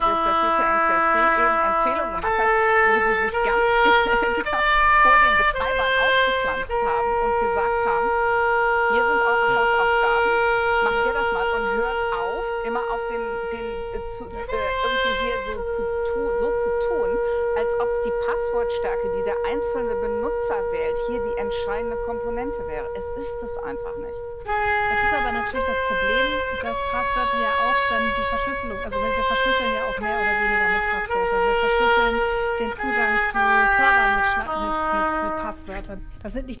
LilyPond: \new Staff \with { instrumentName = "oboe" } { \time 4/4 \tempo 4 = 54 e'2 a'4 ais'4 | d''4 c''4 ais'2~ | ais'1~ | ais'4 c''4 ais'2~ |
ais'1~ | ais'2 gis'4 c''4 | cis''2 c''4 gis'4 | ais'4. gis'8 g'4 dis'4 | }